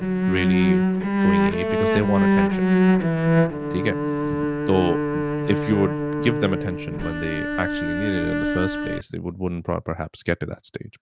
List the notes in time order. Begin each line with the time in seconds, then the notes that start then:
0.00 F#3
1.03 G3
1.52 A3
2.01 G3
2.50 F#3
3.02 E3
3.49 D3
7.01 D4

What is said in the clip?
really going a because they want attention. okay so if you would give them attention when they actually needed it in the first place they would wouldn't perhaps get to that stage.